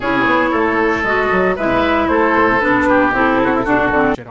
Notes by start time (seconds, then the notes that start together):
0.00 C#4 E4 G#4 C#5
0.25 B3
0.51 A3 A4
1.03 G#3 F#4 D#5
1.31 F#3
1.55 G#3 E4 B4 E5
2.07 A3 A4 C5
2.60 B3 D4 B4
2.88 G4
3.12 C4 E4 A4
3.44 F#4
3.55 E4
3.64 D4 F#4
3.90 D3 C4